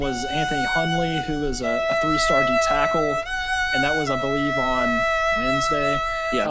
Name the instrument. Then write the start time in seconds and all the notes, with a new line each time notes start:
violin
0.01 F#5
1.63 E5
3.25 F#5
4.06 E5